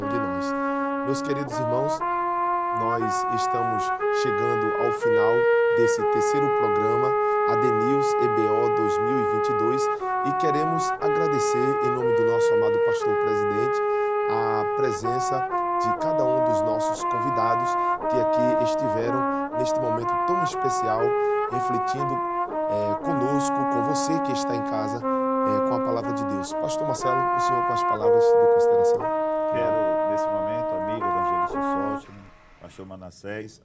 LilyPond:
\new Staff \with { instrumentName = "trombone" } { \time 4/4 \tempo 4 = 60 cis'4. dis'8 f'4 fis'4 | gis'4 ais'4 gis'2~ | gis'2 fis'4 gis'4 | ais'4 gis'2 fis'8 f'8 |
dis'4 f'4 dis'4 cis'8 dis'8 | f'8 fis'8 gis'8 fis'8 f'8 dis'8 cis'4~ | cis'4 c'4 cis'8 dis'8 f'4 | ais4 dis'2 f'8 cis'8 | }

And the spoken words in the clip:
um de nós. Meus queridos irmãos, nós estamos chegando ao final desse terceiro programa, ADNews EBO 2022, e queremos agradecer, em nome do nosso amado pastor presidente, a presença de cada um dos nossos convidados que aqui estiveram neste momento tão especial, refletindo é, conosco, com você que está em casa, é, com a palavra de Deus. Pastor Marcelo, o senhor com as palavras de consideração? Quero, nesse momento, amiga evangelista Sótine, pastor Manassés,